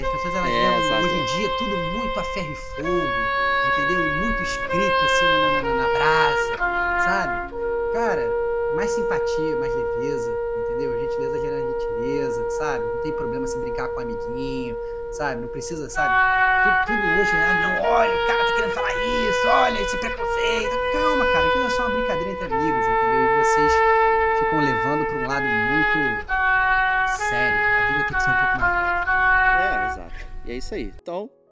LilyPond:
\new Staff \with { instrumentName = "oboe" } { \time 4/4 \tempo 4 = 64 c''2. cis''4~ | cis''4 c''4 ais'4 f'4 | ais'1~ | ais'1~ |
ais'4 fis'4 gis'4 ais'4 | b'4. ais'8 b'2 | a'2. gis'4 | fis'4 gis'4 fis'8 f'8 fis'4 | }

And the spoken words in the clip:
As pessoas elas é, levam hoje em dia tudo muito a ferro e fogo, entendeu? E muito escrito assim na, na, na, na brasa, sabe? Cara, mais simpatia, mais leveza, entendeu? Gentileza gera gentileza, sabe? Não tem problema se brincar com um amiguinho, sabe? Não precisa, sabe? Tudo, tudo hoje é, ah, não, olha, o cara tá querendo falar isso, olha, esse preconceito. Calma, cara, aquilo é só uma brincadeira entre amigos, entendeu? E vocês ficam levando para um lado muito sério. A vida tem que ser um pouco mais leve. É, exato. E é isso aí. Então,